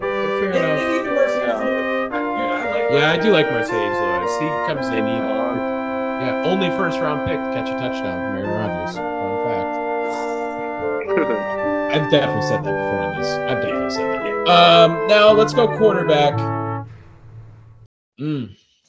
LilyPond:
<<
  \new Staff \with { instrumentName = "trumpet" } { \time 4/4 \tempo 4 = 114 d''4 dis''4 d''4 dis''4 | f''2 g''4 a''4 | ais''4 g''2.~ | g''1 |
a''8 g''8 f''2.~ | f''4 ais''4 a''2 | g''2 e''4. d''8 | c''4 b'8 c''16 d''16 b'4 a'4 | }
  \new Staff \with { instrumentName = "horn" } { \time 4/4 b'4 c''4 d''4 c''4 | ais'8 c''8 d''4 dis''8 d''8 c''4 | d''4 c''2.~ | c''1~ |
c''4 ais'2.~ | ais'8 c''8 d''2 c''4 | b'4 d''4. c''8 b'4 | a'4. gis'16 fis'16 gis'4 e'4 | }
  \new Staff \with { instrumentName = "trombone" } { \time 4/4 g'1 | f'4 ais'2 f'4~ | f'4 e'2.~ | e'1 |
dis'4 d'2.~ | d'4 g'2 fis'4 | d'4 g'4. a'8 e'4~ | e'4 f'8 d'8 b8 e'16 d'16 cis'4 | }
  \new Staff \with { instrumentName = "tuba" } { \time 4/4 g4 c'4 b4 c'4 | d'4 ais4 dis'4 f'4 | ais4 c'2.~ | c'1 |
f4 ais2.~ | ais8 a8 g4 d'4 d4 | g4 b4 c'4 gis4 | a4 d4 e4 a,4 | }
>>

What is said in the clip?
fair And, enough. and even Marcedes Yeah. Lewis. I, dude, I like. Yeah, I do like Marcedes Lewis. He comes in. Big He, yeah, only first round pick to catch a touchdown from Aaron Rodgers. Fun fact. I've definitely said that before on this. I've definitely said that. Yeah. Um, now let's go quarterback. Mm.